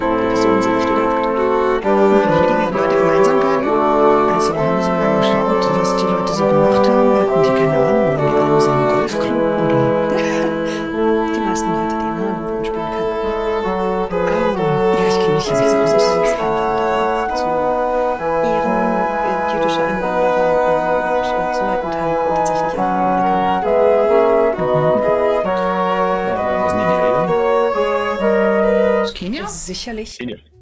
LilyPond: <<
  \new Staff \with { instrumentName = "flute" } { \time 4/4 \tempo 4 = 66 a'2 b'4 cis''4 | d''4 e''4 d''2 | e''4 d''4 b'2 | cis''1~ |
cis''4 e''4 fis''2 | gis''2 fis''2 | gis''4 fis''4 e''4 dis''4 | cis''4 dis''4 cis''4 dis''4 | }
  \new Staff \with { instrumentName = "violin" } { \time 4/4 e'4. fis'8 g'8 b'8 g'4 | fis'4 a'2 g'4~ | g'4 fis'4 e'2~ | e'2 a'4. b'8 |
a'4 gis'4 cis''4 b'4~ | b'1~ | b'4. ais'8 gis'4 fis'8 gis'8 | ais'4 b'4 cis''4. b'8 | }
  \new Staff \with { instrumentName = "trombone" } { \time 4/4 c'2 d'4 e'4 | a4 c'2 b4 | c'8 b8 a4 gis2 | a2 e'4 fis'8 gis'8 |
fis'4 e'2 dis'4 | e'2 dis'2 | e'8 dis'8 cis'4 b8 cis'8 dis'8 e'8 | fis'2~ fis'8 gis'8 ais'4 | }
  \new Staff \with { instrumentName = "bassoon" } { \time 4/4 a,4 a4 g8 f8 e4 | d4 a8 g8 fis4 g4 | c4 d4 e2 | a2~ a8 gis8 fis8 f8 |
fis4 cis'8 b8 a4 b4 | e8 fis8 gis8 e8 b2 | e4 fis4 gis8 ais8 b4 | fis4 b4 ais8 gis8 g4 | }
>>